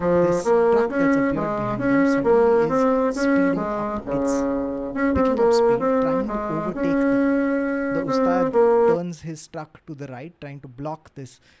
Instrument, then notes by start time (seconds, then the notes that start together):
bassoon
0.00 F3
0.44 A#3
0.89 C#4
1.35 G#3
1.78 C#4
2.23 A#3
2.68 C4
3.15 C#4
3.55 G#3
4.05 C#3
4.94 C#4
5.14 C4
5.36 A#3
5.79 C4
6.27 G#3
6.74 C#4
8.06 C4
8.52 A#3